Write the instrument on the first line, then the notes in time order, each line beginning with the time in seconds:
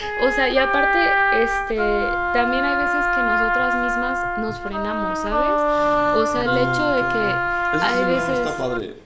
oboe
0.00 G#4
0.55 G4
1.76 F4
4.71 D#4
5.29 D4
6.44 F4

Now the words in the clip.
O sea, y aparte, este, también hay veces que nosotras mismas nos frenamos, ¿sabes? O sea, el No, hecho de que. Eso sí no está padre.